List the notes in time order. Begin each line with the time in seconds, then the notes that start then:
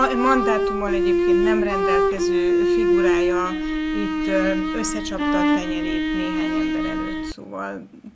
0.00 G4
0.87 F4
1.69 G4
2.18 F4
3.44 D#4
5.18 D4
5.61 D#4